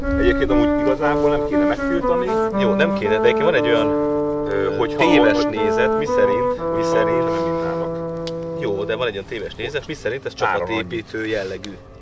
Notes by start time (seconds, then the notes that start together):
0.00 C#4
0.47 D4
0.99 D3
1.50 D4
1.76 C#4
2.00 B3
2.25 A3
2.51 G3
3.03 A3
3.53 D3
5.03 D4
5.55 A3
6.05 B3
6.56 E3